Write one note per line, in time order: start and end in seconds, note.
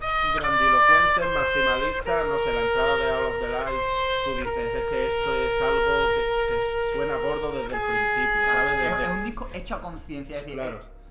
0.00 0.41 D#5
0.42 1.21 D5
1.21 2.02 C5
2.05 3.65 A#4
3.65 4.44 C5
4.44 7.69 A#4
7.72 9.34 G#4